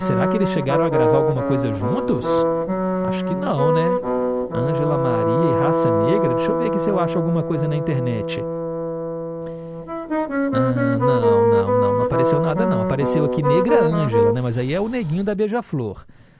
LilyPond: \new Staff \with { instrumentName = "bassoon" } { \time 4/4 \tempo 4 = 134 fis4. e8 dis4 cis4 | b,4 e4 fis2 | b4 b,4 e2~ | e1~ |
e1~ | e2 e'8 dis'8 cis'8 c'8 | cis'8 b8 ais4 b4 e4 | fis4 b,4 b8 ais8 gis8 ais8 | }